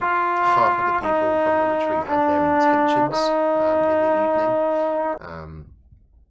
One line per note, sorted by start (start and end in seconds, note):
0.00 1.03 F4
1.03 2.06 D#4
2.07 3.10 D4
3.10 5.17 D#4